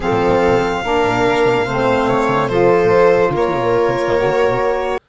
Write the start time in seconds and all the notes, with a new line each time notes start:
0.00 F3 C4 A4 F5
0.83 A#3 D4 A#4
1.65 A3 C4 C5
2.07 C#5
2.48 F3 F4 A4 C5
3.32 A#3 A#4 C#5
4.17 F#4